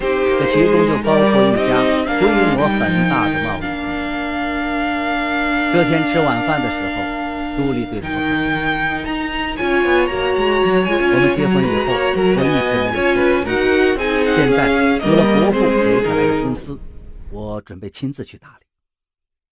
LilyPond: <<
  \new Staff \with { instrumentName = "violin" } { \time 4/4 \tempo 4 = 116 c''2 d''4 dis''4 | f''4 g''2 f''4~ | f''1~ | f''2.~ f''8 g''8~ |
g''4. ais''4 gis''4 ais''8~ | ais''4 gis''4 ais''2 | gis''2 fis''4 gis''8 fis''8 | f''4 dis''4 c''4 ais'4 | }
  \new Staff \with { instrumentName = "violin" } { \time 4/4 g'4 gis'4 ais'4 g'4 | ais'1~ | ais'1~ | ais'1~ |
ais'2~ ais'8 cis''4.~ | cis''2~ cis''8 b'8 cis''8 ais'8 | dis''4 cis''8 b'8 ais'4 gis'4~ | gis'4 ais'4 gis'2 | }
  \new Staff \with { instrumentName = "viola" } { \time 4/4 dis'2 g'4 dis'4 | d'4 dis'2 d'4~ | d'1~ | d'2.~ d'8 dis'8~ |
dis'2~ dis'8 f'4 fis'8~ | fis'4 f'4 fis'2~ | fis'4 f'4 fis'4 dis'4 | cis'4 ais4 c'8 cis'8 dis'4 | }
  \new Staff \with { instrumentName = "cello" } { \time 4/4 c'8 ais8 gis4 g4 c'4 | ais8 gis8 g8 f8 dis4 ais4~ | ais1~ | ais2.~ ais8 dis8~ |
dis4. dis'4 cis'8 b8 ais8 | gis8 fis8 gis16 cis'8. fis8 gis8 ais8 fis8 | b4 cis'4 dis'4 c'4 | cis'4 g4 gis4 dis4 | }
>>